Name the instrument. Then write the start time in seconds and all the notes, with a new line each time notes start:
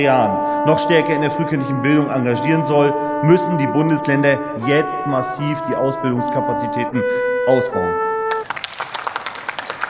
trombone
0.00 D4
1.54 C#4
2.29 D4
4.61 F#4
5.38 E4
6.15 D4
6.93 B4
7.71 A4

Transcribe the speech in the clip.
Jahren noch stärker in der frühkindlichen Bildung engagieren soll, müssen die Bundesländer jetzt massiv die Ausbildungskapazitäten ausbauen.